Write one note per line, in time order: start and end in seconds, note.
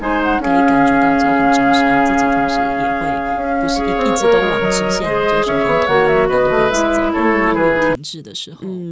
0.00 0.38 G#3
0.00 0.42 D#4
0.00 0.42 C5
0.00 0.21 G#5
0.23 0.42 F#5
0.38 1.22 C#4
0.38 3.76 C#4
0.38 3.74 G#4
0.38 4.61 F5
1.24 3.34 C#3
3.35 3.96 C#4
3.74 4.18 G#4
3.74 5.00 C#5
3.96 4.17 C4
4.19 4.39 A#3
4.19 5.03 A#4
4.39 4.60 G#3
4.61 5.01 F#3
4.61 5.45 D#5
5.01 5.43 G#3
5.01 5.88 G#4
5.01 5.46 C5
5.45 5.65 C#4
5.45 6.28 C#5
5.45 5.86 E5
5.65 5.86 B3
5.86 6.29 A#3
5.86 6.71 F#4
5.86 6.07 F#5
6.07 6.28 E5
6.28 6.50 B3
6.28 7.12 B4
6.28 6.70 D#5
6.50 6.71 A3
6.70 7.13 G#3
6.70 7.74 E4
6.70 7.12 E5
7.12 7.56 A3
7.12 7.54 A4
7.12 7.54 C#5
7.54 7.95 E3
7.54 7.95 G#4
7.54 7.95 B4
7.74 7.94 D#4